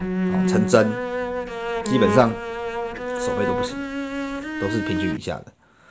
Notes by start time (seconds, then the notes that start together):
0.00 F#3
0.74 B3
1.47 A#3
1.84 G#3
2.22 A#3
2.97 B3
3.69 C#4
4.42 D#4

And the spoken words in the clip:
哦陈真，基本上手背都不行，都是平均以下的。